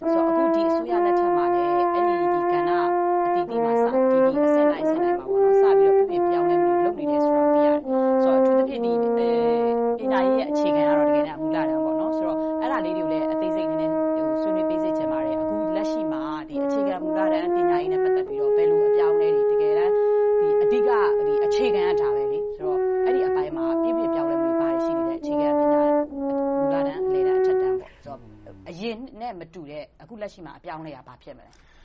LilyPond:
\new Staff \with { instrumentName = "horn" } { \time 4/4 \tempo 4 = 69 e'4 f'2. | ais8 c'8 d'8 dis'16 f'16 g'4 f'4 | d'4 c'4 ais4. c'8 | d'4 dis'2.~ |
dis'2. cis'8 dis'8 | f'8 fis'8 gis'2.~ | gis'2 fis'4 e'4~ | e'4 d'4 cis'4 fis'4 | }